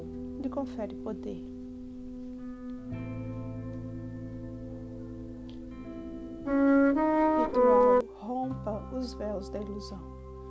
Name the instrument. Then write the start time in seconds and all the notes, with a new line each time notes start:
bassoon
0.00 B3
6.44 C#4
6.94 D#4
7.52 B3